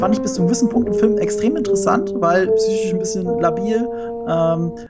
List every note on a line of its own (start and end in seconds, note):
0.00 0.38 C4
0.38 0.79 A#3
0.84 1.64 G#3
1.64 2.44 G3
2.44 3.24 A3
3.24 4.86 A#3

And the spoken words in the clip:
fand ich bis zu einem gewissen Punkt im Film extrem interessant, weil psychisch ein bisschen labil, ähm,